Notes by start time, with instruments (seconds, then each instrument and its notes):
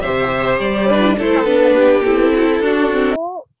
0.00 cello C3, viola G4, violin C5 E5
0.58 cello G3, violin D5
0.87 viola D4, violin B4
1.17 cello A3, viola E4, violin A4 C5
1.44 cello B3, viola D4, violin B4
1.74 violin G4
2.02 cello C4, viola E4, violin A4
2.34 violin F#4
2.46 violin E4
2.60 cello D4, viola D4, violin F#4
2.91 viola C4